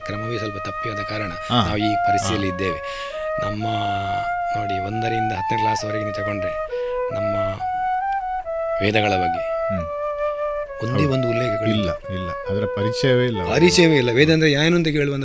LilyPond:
\new Staff \with { instrumentName = "flute" } { \time 4/4 \tempo 4 = 135 dis''1 | f''4 cis''2 dis''4 | f''2. fis''4 | a''4 dis''2 b'4 |
e''4 fis''4 g''8 fis''8 e''4 | fis''4 e''4 d''2 | cis''4 e''4. d''8 cis''4 | b'2 a'2 | }